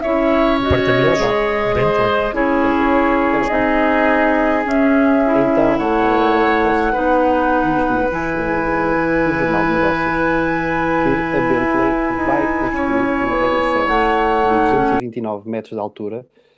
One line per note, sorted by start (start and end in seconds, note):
0.00 1.19 C#4
0.00 0.61 E4
0.00 1.75 C#5
0.00 0.58 E5
0.61 1.16 F#4
0.61 2.35 D#5
1.16 2.31 G#3
1.16 2.31 G#4
1.77 2.34 C5
2.31 3.47 C#4
2.31 3.48 E4
2.31 5.78 G#4
2.31 3.47 C#5
3.47 4.65 C4
3.47 4.64 D#4
3.47 4.62 D#5
4.64 5.22 C#4
4.64 5.79 C#4
4.64 5.78 E5
5.25 6.93 E4
5.78 6.94 A3
5.78 6.92 C#5
5.78 8.08 F#5
6.92 8.11 B3
6.92 8.08 D#4
6.92 12.69 B4
8.10 11.55 E3
8.10 14.44 E4
8.10 13.87 G#5
11.55 12.12 E4
12.16 12.72 D#4
12.72 13.28 C#4
12.72 15.00 C#5
13.28 13.85 B3
13.87 15.00 A3
13.87 15.00 F#5
14.45 14.74 D#4
14.74 15.00 C#4